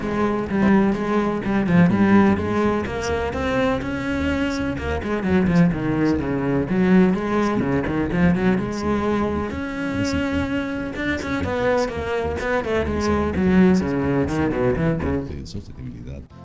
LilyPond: \new Staff \with { instrumentName = "cello" } { \time 4/4 \tempo 4 = 126 gis4 g4 gis4 g8 f8 | g4 gis4 ais4 c'4 | cis'2 ais8 gis8 fis8 f8 | dis4 cis4 fis4 gis4 |
cis8 dis8 f8 fis8 gis2 | cis'2. d'8 cis'8 | b4 ais4 b8 a8 gis4 | fis4 cis4 dis8 b,8 e8 cis8 | }